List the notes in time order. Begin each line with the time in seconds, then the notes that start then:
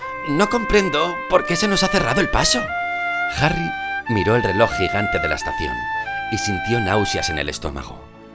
0.00 C5
1.33 D5
2.36 D#5
2.67 F5
3.35 G5
4.05 A5
4.70 F5
5.40 A5
6.05 G5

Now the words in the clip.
No comprendo por qué se nos ha cerrado el paso. Harry miró el reloj gigante de la estación y sintió náuseas en el estómago.